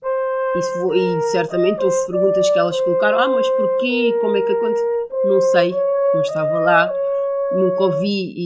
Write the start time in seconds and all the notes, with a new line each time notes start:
0.02 C5
0.88 A#4
1.50 D#5
1.78 C5
2.12 D5
2.70 C5
3.89 A#4
5.10 C5
5.69 C#5
6.28 D#5
6.88 C#5